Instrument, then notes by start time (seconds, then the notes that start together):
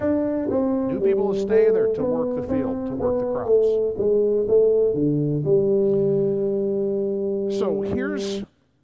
tuba
0.00 D4
0.50 C4
0.99 G3
1.49 A3
1.98 B3
2.48 C4
3.00 B3
3.45 A3
3.97 G#3
4.48 A3
4.94 D3
5.44 G3